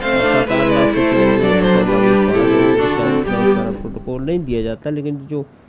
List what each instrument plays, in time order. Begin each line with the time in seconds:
0.00 cello A3, viola C4, violin C5 F5
0.22 viola D4
0.45 cello G#3, viola E4, violin B4 E5
0.69 violin D5
0.93 cello A3, violin A4 C5
1.15 cello G3
1.40 cello F#3, viola D4, violin D5
1.61 violin C5
1.84 cello G3, violin G4 B4
2.32 cello C3, viola E4, violin A4
2.77 cello D3, viola D4, violin F#4
3.00 viola C4
3.23 cello G3, viola B3, violin G4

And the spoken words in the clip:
سات آٹھ لاکھ تو چلیں جو ہماری افواج ہیں ان کو تو شاید اتنا اس طرح پروٹوکول نہیں دیا جاتا، لیکن جو